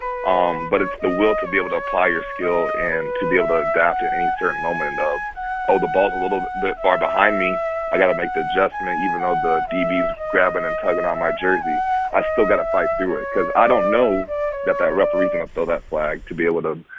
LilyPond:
\new Staff \with { instrumentName = "flute" } { \time 4/4 \tempo 4 = 124 b'4. cis''8 dis''4 cis''4~ | cis''4 dis''4 b'4 e''4 | fis''4 gis''2 fis''4~ | fis''2 e''2~ |
e''4 fis''4 gis''4 fis''4 | e''4 dis''2 e''8 gis''8 | fis''4 dis''4 e''4 cis''4 | d''4 e''8 d''8 cis''4 d''4 | }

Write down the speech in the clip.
um, but it's the will to be able to apply your skill and to be able to adapt at any certain moment of, oh, the ball's a little bit far behind me I got to make the adjustment, even though the DB's grabbing and tugging on my jersey. I still got to fight through it because I don't know that that referee's going to throw that flag to be able to